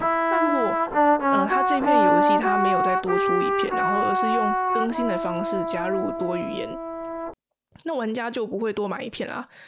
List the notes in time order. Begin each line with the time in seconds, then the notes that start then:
0.00 E4
0.93 D4
1.20 C#4
1.49 F#4
1.84 D4
2.42 F#4
3.08 G4
3.70 F#4
4.89 E4